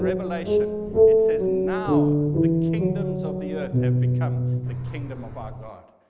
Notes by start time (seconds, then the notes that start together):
0.00 F#3
0.46 G#3
0.94 A3
1.38 F#3
1.87 D3
2.34 E3
2.78 F#3
3.72 B2